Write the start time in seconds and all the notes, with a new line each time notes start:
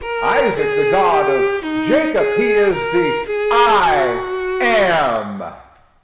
0.01 A#4
0.56 G#4
1.10 G4
1.62 D#4
2.17 G#4
2.71 A#4
3.26 G#4
3.84 F#4